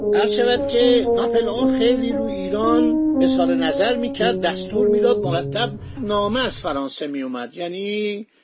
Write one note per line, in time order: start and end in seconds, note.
0.00 0.52 G#3
0.55 0.79 C#4
0.79 1.03 C4
1.03 1.56 A#3
1.58 2.09 C4
2.09 2.61 C#4
2.62 3.14 D#4
3.14 3.65 C4
3.65 4.18 C#4
4.19 4.71 F#3
4.71 5.23 G#3
5.23 5.75 C#3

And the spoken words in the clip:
هر شود که ناپلئون خیلی رو ایران اظهار نظر می‌کرد دستور می‌داد مرتب نامه از فرانسه میومد یعنی